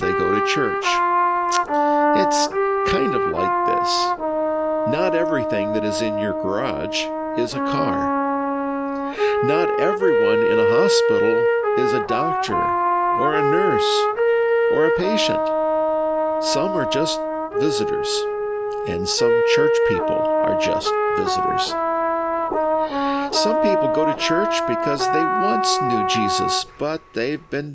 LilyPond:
\new Staff \with { instrumentName = "trombone" } { \time 4/4 \tempo 4 = 72 g'4 f'4 d'4 g'4 | f'4 dis'2.~ | dis'4 cis'2 gis'4 | ais'2 gis'8 fis'8 f'4 |
gis'4 ais'4 dis'2~ | dis'4 gis'2 ais'4 | dis'4 gis'8 fis'8 e'4 dis'8 cis'8 | dis'4 e'4 fis'2 | }